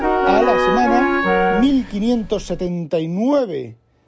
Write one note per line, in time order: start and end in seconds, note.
0.00 0.21 D#4
0.00 0.82 F#4
0.00 0.40 A#4
0.00 0.41 F#5
0.21 0.41 C#4
0.40 0.81 B3
0.40 0.81 D#5
0.40 1.23 G#5
0.81 1.22 C#4
0.81 1.23 F4
0.81 1.67 C#5
1.23 1.64 F#3
1.23 1.64 A#4
1.23 1.65 F#5